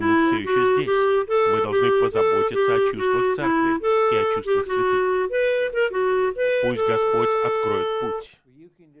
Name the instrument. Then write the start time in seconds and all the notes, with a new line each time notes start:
clarinet
0.00 E4
0.43 F#4
0.84 G4
1.27 A4
1.69 G4
2.11 A4
2.52 G4
2.95 F#4
3.39 E4
3.80 A4
4.44 G4
4.66 F#4
5.29 B4
5.72 A#4
5.90 F#4
6.35 B4
6.75 A4